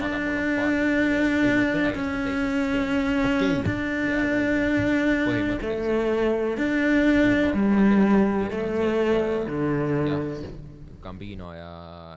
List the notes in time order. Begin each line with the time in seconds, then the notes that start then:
0.00 D4
1.94 C#4
3.65 D4
5.61 A3
6.57 D4
7.53 G3
8.50 A3
9.46 D3